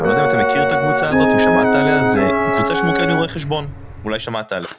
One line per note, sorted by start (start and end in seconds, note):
0.00 1.07 A#3
0.00 1.10 F#4
0.00 1.11 C#5
0.00 1.10 F#5
1.10 2.17 C4
1.10 2.17 D#4
1.10 3.25 G#4
1.10 1.64 G#5
1.64 2.16 F#5
2.16 3.25 C#4
2.16 3.26 C#4
2.16 2.70 E5
2.73 3.26 F#5